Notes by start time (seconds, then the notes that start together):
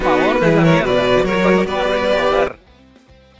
0.00 B3 D#4 F#4 B4
0.41 E3 E4 G#4
0.63 A#4 C#5
0.80 B2 F#4 B4 D5
1.23 F#3 A#4 C#5
1.64 B3 B4 D5
2.11 G4